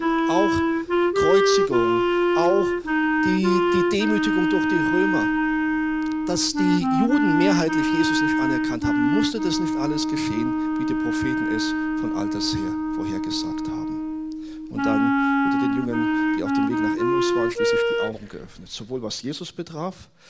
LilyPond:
\new Staff \with { instrumentName = "clarinet" } { \time 4/4 \tempo 4 = 106 e'4. f'8 g'4 f'4~ | f'4 dis'4 f'4 dis'4~ | dis'2.~ dis'8 d'8 | c'8 d'4 dis'2 d'8~ |
d'8 dis'2.~ dis'8~ | dis'1~ | dis'2 cis'2 | dis'4 cis'8 dis'8 f'4 ais'4 | }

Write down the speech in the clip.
Auch Kreuzigung, auch die, die Demütigung durch die Römer. Dass die Juden mehrheitlich Jesus nicht anerkannt haben, musste das nicht alles geschehen, wie die Propheten es von alters her vorhergesagt haben. Und dann wurde den Jüngern, die auf dem Weg nach Emmaus waren, schließlich die Augen geöffnet. Sowohl was Jesus betraf,